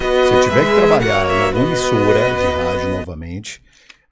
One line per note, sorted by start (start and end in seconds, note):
0.00 0.49 B3
0.00 0.49 F#4
0.00 1.03 B4
0.00 0.49 D#5
0.49 1.00 G#3
0.49 1.00 G#4
0.49 0.99 E5
0.99 1.53 A#3
0.99 3.03 F#4
0.99 1.25 F#5
1.06 1.52 C#5
1.28 1.54 E5
1.52 3.04 B3
1.52 3.04 B4
1.52 3.04 D#5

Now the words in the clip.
Se eu tiver que trabalhar em alguma emissora de rádio novamente,